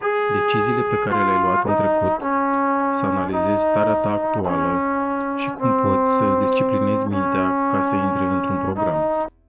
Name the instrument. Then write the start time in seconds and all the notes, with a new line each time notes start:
trombone
0.01 G#4
1.10 F4
1.67 D#4
2.20 C#4
3.32 D#4
4.47 C#4
5.58 C4
7.10 C#4
8.75 D#4